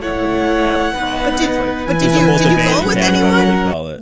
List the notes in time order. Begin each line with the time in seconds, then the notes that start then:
0.00 A3 E4 C#5 F#5
0.93 B3 D#4 B4
1.86 E3 E4 G#5
2.35 D#4
2.80 F#3 C#4 F#5
3.29 A#4